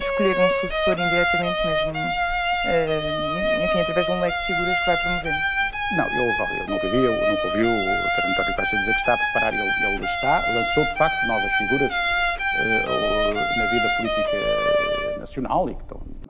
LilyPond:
\new Staff \with { instrumentName = "violin" } { \time 4/4 \tempo 4 = 126 cis''4. dis''8 f''4 dis''4 | f''2 dis''2~ | dis''4 f''2 g''4 | gis''2 dis''2 |
f''2 g''4 gis''4 | g''4 f''2 g''4~ | g''4 f''4 g''4 dis''4 | f''4. dis''8 d''2 | }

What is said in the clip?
escolher um sucessor indiretamente, mesmo, uh, enfim, através de um leque de figuras que vai promovendo. Não, eu, eu nunca vi, eu nunca ouvi o Dr. António Costa dizer que está a preparar, ele, ele está, lançou de facto novas figuras uh, na vida política nacional e que estão,